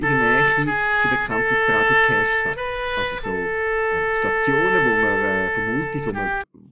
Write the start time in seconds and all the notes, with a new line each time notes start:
0.01 A4
0.66 G#4
1.29 A4
2.56 B4
3.23 A4
6.13 G4